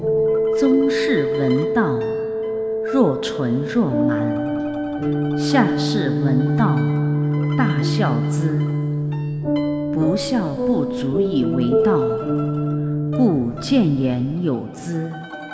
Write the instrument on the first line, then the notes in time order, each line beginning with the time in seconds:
tuba
0.00 A3
3.90 D4
4.98 D3
9.44 D4
10.02 C#4
10.56 B3
11.12 G3
11.38 E3
11.69 A3
12.22 D3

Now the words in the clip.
宗士闻道，若存若蛮；下士闻道，大笑之。不孝不足以为道，故谏言有之。